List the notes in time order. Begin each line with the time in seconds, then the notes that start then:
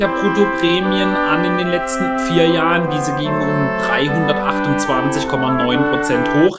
0.00 C4 E4 G4 C5
0.80 B3 D4 D5
1.60 C4 E5
2.43 E3 C5
2.83 B3
3.22 F#3 A3 A4
4.05 G3 B3 B4
4.43 D4 G4
4.84 C3 E4 A4
5.26 A3 F#4
5.46 E4
5.67 D3 D4 F#4
6.09 E3 G4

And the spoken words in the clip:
der Bruttoprämien an in den letzten vier Jahren. Diese gingen um 328,9 Prozent hoch